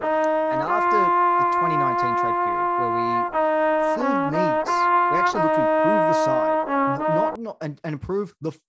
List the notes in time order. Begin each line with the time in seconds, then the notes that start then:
0.02 D#4
0.67 F4
3.32 D#4
3.99 C#4
4.32 D#4
4.67 F4
5.34 D#4
6.67 C#4
6.99 D#4